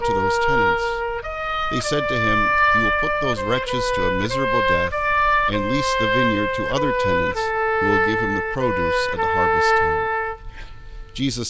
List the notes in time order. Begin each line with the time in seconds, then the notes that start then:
0.00 A#4
1.22 D#5
1.83 D5
3.36 C5
3.66 B4
4.29 C5
4.91 D5
5.52 C5
6.75 B4
7.34 A4
8.59 B4
9.16 A4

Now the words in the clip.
to those tenants? They said to him, He will put those wretches to a miserable death and lease the vineyard to other tenants who will give him the produce at the harvest time. Jesus